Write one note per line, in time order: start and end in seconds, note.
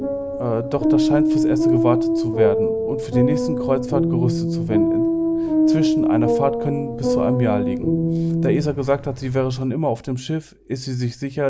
0.00 0.78 C#4
0.80 1.58 D#4
1.58 2.33 E4
2.33 3.11 A3
3.12 3.90 B3
3.91 4.69 E3
4.70 5.47 E4
5.47 6.23 D#4
6.23 7.01 A#3
7.02 7.80 B3
7.82 8.60 E3